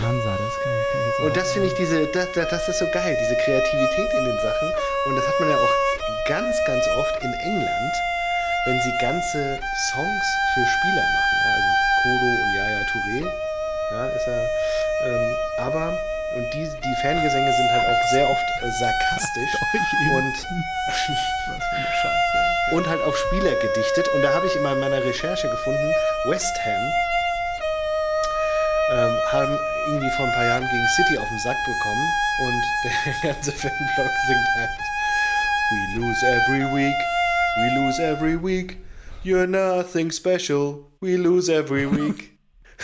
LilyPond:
\new Staff \with { instrumentName = "violin" } { \time 4/4 \tempo 4 = 50 cis''2 dis''2 | cis''4 dis''4 f''2 | g''2. dis''4~ | dis''2 f''4. fis''8 |
gis''4 fis''4 f''4 cis''4~ | cis''4 dis''4 f''4 dis''4~ | dis''4 f''8 g''8 gis''2 | g''4 gis''4 g''8 f''4. | }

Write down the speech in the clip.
Hansa, das kann ich, kann ich jetzt Und das finde ich diese, das, das ist so geil, diese Kreativität in den Sachen. Und das hat man ja auch ganz, ganz oft in England, wenn sie ganze Songs für Spieler machen. Ja? Also Kodo und Yaya Touré ja, ist er. Ähm, aber, und die, die Fangesänge sind halt auch sehr oft äh, sarkastisch und was für eine Scheiße, ey. Ja. Und halt auf Spieler gedichtet. Und da habe ich in meiner Recherche gefunden, West Ham ähm, haben irgendwie vor ein paar Jahren gegen City auf den Sack bekommen und der ganze Fanblock singt halt We lose every week, we lose every week, you're nothing special, we lose every week.